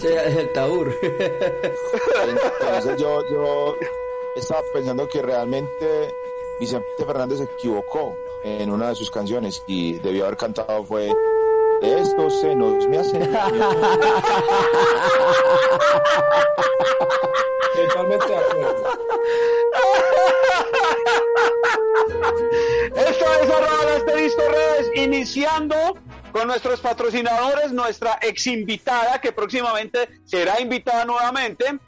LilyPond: \new Staff \with { instrumentName = "horn" } { \time 4/4 \tempo 4 = 76 b'1~ | b'1~ | b'1~ | b'2 a'4 g'4~ |
g'4 a'4 ais'4 c''4 | d''4 c''2. | ais'4 c''4 ais'4. a'8 | ais'4 c''4 ais'2 | }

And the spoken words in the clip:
Sí, el taur. Entonces yo, yo estaba pensando que realmente Vicente Fernández se equivocó en una de sus canciones y debió haber cantado fue estos senos me hacen daño. Totalmente de acuerdo. Esto es arroba las asterisco redes, iniciando con nuestros patrocinadores, nuestra ex invitada, que próximamente será invitada nuevamente,